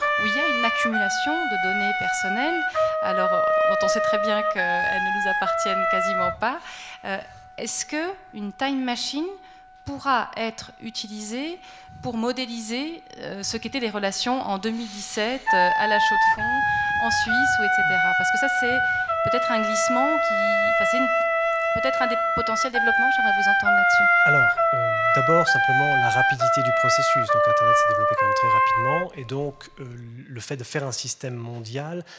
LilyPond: \new Staff \with { instrumentName = "trumpet" } { \time 4/4 \tempo 4 = 66 d''4 fis''2 dis''4~ | dis''4 gis''4 e''4 fis''4~ | fis''1~ | fis''1~ |
fis''4 a''4 gis''4 fis''4~ | fis''4 e''2.~ | e''4 g''4 f''4 e''4 | g''4 e''4 d''4 c''4 | }